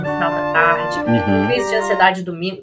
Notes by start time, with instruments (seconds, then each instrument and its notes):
0.00 tuba D4, horn D5, trumpet A5
0.06 trombone F#4
0.29 trombone F4
0.54 tuba A#3, trumpet A#5
0.67 trombone E4
0.78 trombone F4, trumpet A5
0.94 tuba D4
1.05 tuba A#3, trombone D4, trumpet G5
1.30 tuba A3
1.46 tuba A#3
1.54 tuba G3, trombone G4, trumpet A#5
1.80 trombone F4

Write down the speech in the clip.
no final da tarde, uhum. crise de ansiedade domingo.